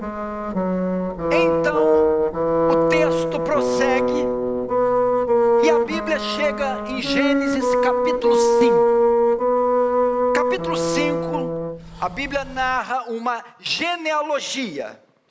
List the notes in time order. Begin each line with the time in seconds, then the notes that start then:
0.00 G#3
0.53 F#3
1.17 E3
1.72 D#3
2.32 E3
3.51 B2
4.68 B3
5.26 A#3
5.89 G#3
7.02 C#4
7.59 B3
8.21 A#3
9.37 B3
10.57 E3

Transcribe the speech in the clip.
Então, o texto prossegue e a Bíblia chega em Gênesis capítulo 5. Capítulo 5, a Bíblia narra uma genealogia.